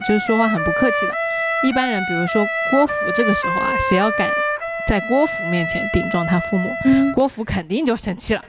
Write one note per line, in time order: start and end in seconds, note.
0.00 0.27 F#5
0.27 0.56 E5
0.56 1.12 D5
1.12 1.69 E5
1.71 2.27 F#5
2.27 2.85 E5
2.87 3.42 D5
3.42 4.00 C5
4.00 4.58 D5
4.60 7.19 E5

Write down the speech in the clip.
就是说话很不客气的。一般人，比如说郭芙，这个时候啊，谁要敢在郭芙面前顶撞他父母，嗯。郭芙肯定就生气了。